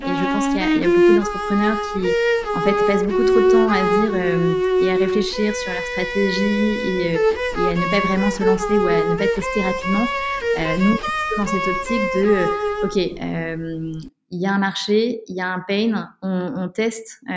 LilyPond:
\new Staff \with { instrumentName = "viola" } { \time 4/4 \tempo 4 = 147 cis'4. dis'8 f'4 gis'4~ | gis'4 ais'4 gis'4. fis'8~ | fis'4 gis'4 fis'2~ | fis'4 b'2.~ |
b'4. a'8 b'8 gis'8 cis''4 | b'8 a'8 gis'4. ais'8 c''4 | cis''4. ais'8 c''8 cis''8 dis''4 | cis''4 c''4 gis'2 | }